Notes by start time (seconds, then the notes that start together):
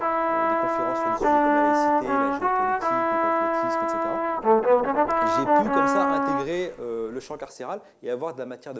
0.00 E4
1.23 D4
2.06 C#4
2.41 F#4
2.81 E4
4.43 A3
4.63 B3
4.84 C#4
4.95 D4
5.07 E4
5.45 D4
5.65 C#4